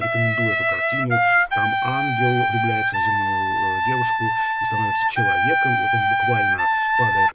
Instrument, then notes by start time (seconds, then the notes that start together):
trumpet
0.00 E5
1.09 F5
1.50 G5
2.93 A5
5.15 G5
6.58 A5